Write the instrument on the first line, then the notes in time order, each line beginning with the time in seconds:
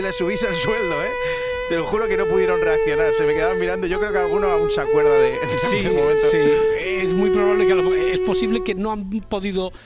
viola
0.00 B4
1.92 A4
3.90 G#4
4.85 A4
5.32 B4
5.84 A4
6.83 F#4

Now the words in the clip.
les subís el sueldo, ¿eh? Te lo juro que no pudieron reaccionar, se me quedaban mirando, yo creo que alguno aún se acuerda de, Sí, del momento. sí, es muy probable que a lo mo- es posible que no han podido,